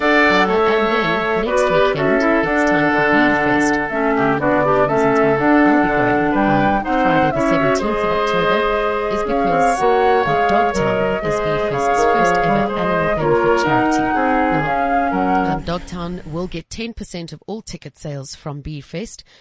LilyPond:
<<
  \new Staff \with { instrumentName = "flute" } { \time 4/4 \tempo 4 = 123 fis''4 e''2 d''4 | e''4 fis''2. | e''4 d''4 e''4 fis''4~ | fis''4 g''4 fis''4 e''4 |
dis''2. f''4 | fis''4 f''4 dis''2 | f''2 dis''4 cis''4 | fis''2 f''4 fis''4 | }
  \new Staff \with { instrumentName = "oboe" } { \time 4/4 d''4 cis''2 b'4 | a'1~ | a'8 g'8 fis'8 d'8 a'2~ | a'4 b'4 c''4 cis''4 |
c''2. cis''4~ | cis''2. c''4 | cis''2 c''4 ais'4~ | ais'4 gis'2 ais'4 | }
  \new Staff \with { instrumentName = "clarinet" } { \time 4/4 a'2. fis'8 g'8 | fis'8 e'8 d'2. | cis'4 d'8 g'8 cis'4 d'4~ | d'2 dis'4 e'8 fis'8 |
gis'1 | fis'4 gis'4 ais'4 gis'4~ | gis'2. f'4 | dis'2 cis'2 | }
  \new Staff \with { instrumentName = "bassoon" } { \time 4/4 d'4 a2 b4 | cis'4 d'4 d2 | a4 b4 a4 d'4 | d4 g4 c'4 cis'4 |
gis2. cis'8 c'8 | ais4 gis4 fis4 gis4 | cis8 dis8 f8 g8 gis4 ais4 | dis'4 c'4 cis'4 fis4 | }
>>